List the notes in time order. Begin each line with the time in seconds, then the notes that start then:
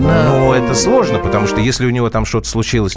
0.00 A3 C4 C5 D#5
0.21 F4
0.41 A#3 C#5
0.61 A#4
0.81 D#3 F#4 C5
1.02 F3 F4 A4
1.23 G3 G4 A#4
1.45 D#4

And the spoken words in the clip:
На... Ну, это сложно, потому что если у него там что-то случилось...